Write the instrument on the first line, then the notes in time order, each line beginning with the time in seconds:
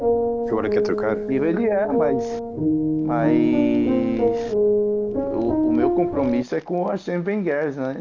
tuba
0.00 A#3
0.64 G#3
1.91 A#3
2.57 D#3
3.22 D#4
3.52 D4
3.86 C4
4.18 A#3
4.48 G#3
5.14 C#4
5.48 D#4
5.79 F4
6.12 C#4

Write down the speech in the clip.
agora quer trocar Nível ele é, mas. Mas. O, o meu compromisso é com o Arsene Wenger, né?